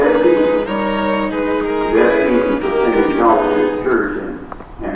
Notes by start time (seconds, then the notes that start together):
0.00 A#3 D#4 G#4 B4
0.33 G#3
0.65 G3 D#4 A#4 C#5
1.30 G#3 G#4 B4
1.65 A#4
1.95 C#3 E4 B4
2.29 C#4
2.60 D#3 A#3 G4 A#4
2.95 B3
3.12 C#4
3.25 G#2 B3 D#4 G#4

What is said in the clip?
best season. Best season for sending help to His church and, and